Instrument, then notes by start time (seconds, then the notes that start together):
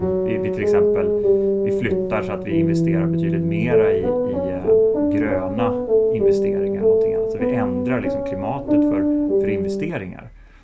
tuba
0.00 F#3
0.61 G#3
1.22 G3
1.88 F#3
2.49 E3
3.69 A3
4.03 B3
4.32 C#4
4.65 A3
4.94 D4
5.27 C#4
5.57 B3
5.87 A3
6.19 G3
6.80 A3
7.39 B3
8.03 C#4
8.67 D4
9.28 G3